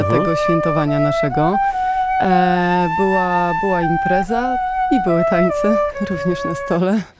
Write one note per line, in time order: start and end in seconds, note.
0.00 0.85 D5
0.86 1.29 E5
1.29 1.50 F#5
1.51 1.71 G5
1.71 2.55 F#5
2.55 3.81 A5
3.81 4.24 G5
4.27 5.07 F#5
5.07 5.49 E5
5.49 5.91 D5
5.93 6.77 C#5